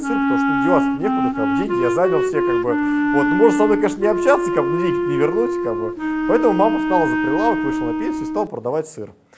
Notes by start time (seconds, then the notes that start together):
0.00 C#4
1.00 C4
1.32 C#4
1.66 F4
1.99 F#4
2.31 F4
2.66 D4
3.97 F4
5.96 D#4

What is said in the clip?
сыр, потому что ну, деваться-то некуда, как бы, деньги я занял все, как бы, вот, ну, можно со мной, конечно, не общаться, как бы, но деньги не вернуть, как бы. Поэтому мама стала за прилавок, вышла на пенсию и стала продавать сыр.